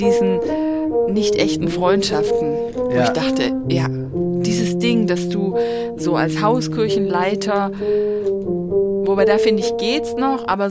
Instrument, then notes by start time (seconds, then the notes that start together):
tuba
0.01 A#3
0.48 D#4
0.91 A#3
1.13 G#3
1.36 D#3
1.62 F3
1.83 G3
2.08 G#3
2.27 A#3
2.75 B3
3.19 C4
3.65 C3
4.13 F3
5.51 A#3
5.96 D#3
6.86 G3
7.79 G#3
8.22 G3
8.46 F3
8.69 G3
9.17 A3
9.60 A#3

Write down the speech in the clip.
diesen nicht echten Freundschaften. Wo Ja. ich dachte, ja, dieses Ding, dass du so als Hauskirchenleiter Wobei da finde ich geht's noch, aber